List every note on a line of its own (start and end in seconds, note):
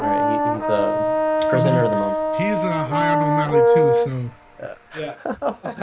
0.00 0.58 D4
0.59 2.89 D#4
2.89 3.47 D4
3.50 4.08 A#3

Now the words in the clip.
All right, he, he's a prisoner of the moment. He's uh, high on O'Malley too, so Yeah.